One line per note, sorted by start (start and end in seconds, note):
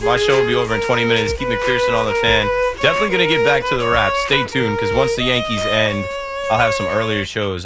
0.01 0.67 G#4
0.67 1.36 A#4
1.38 2.06 B4
2.06 2.39 A#4
2.39 2.74 B4
2.77 3.09 C#5
3.09 3.60 A#4
3.60 3.77 B4
3.79 4.29 C#5
4.29 4.47 B4
4.51 5.18 A#4
5.18 5.87 D#5
5.87 7.25 C#5